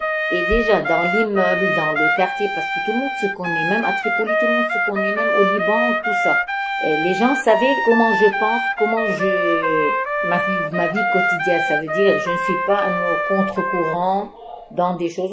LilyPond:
\new Staff \with { instrumentName = "trumpet" } { \time 4/4 \tempo 4 = 137 dis''2 f''4 dis''4~ | dis''8 f''8 g''2~ g''8. gis''16~ | gis''8. g''8 f''8 dis''4 f''8 dis''8 d''16~ | d''8. dis''4 f''4 g''4~ g''16~ |
g''4 ais''4 a''4 g''4 | f''8 dis''8 d''4 c''4 d''4~ | d''8 dis''8 f''4 g''4 dis''4 | c''4 d''2 c''4 | }